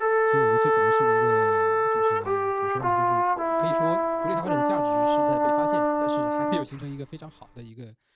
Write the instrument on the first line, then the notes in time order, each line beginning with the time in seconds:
trombone
0.00 A4
2.25 G4
2.82 F4
3.37 E4
4.45 D4